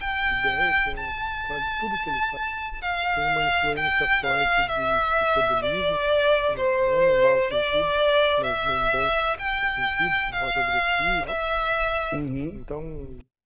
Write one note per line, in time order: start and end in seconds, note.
0.00 0.94 G5
0.96 2.81 A5
2.81 3.75 F5
3.76 4.23 G5
4.23 4.68 F5
4.68 5.62 E5
5.62 6.55 D5
6.56 7.50 C5
7.50 8.43 D5
8.43 9.37 E5
9.38 10.31 G5
10.31 11.25 F5
11.27 12.21 E5